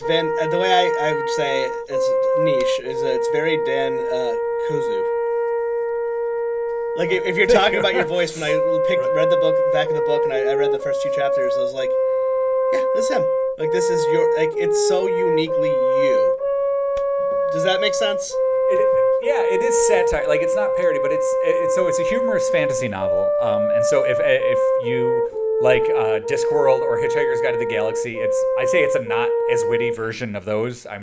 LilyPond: \new Staff \with { instrumentName = "horn" } { \time 4/4 \tempo 4 = 64 ais'2 c''4 ais'4~ | ais'1~ | ais'4 c''4. ais'8 gis'8 cis''8~ | cis''8 c''2 ais'4 gis'8 |
ais'8 c''4 cis''2 c''8~ | c''8 ais'4 c''2~ c''8~ | c''8 d''4. c''8 ais'8 a'4 | ais'2 c''4 ais'4 | }